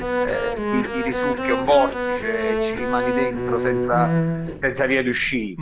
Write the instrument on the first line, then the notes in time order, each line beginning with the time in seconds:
cello
0.00 B3
0.30 A#3
0.57 G#3
0.85 A#3
1.12 B3
1.37 C4
1.70 C#4
1.92 B3
2.21 A3
2.78 B3
3.35 B2
3.92 E3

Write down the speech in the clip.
eh, ti, ti risucchia un vortice e ci rimani dentro senza, senza via d'uscita.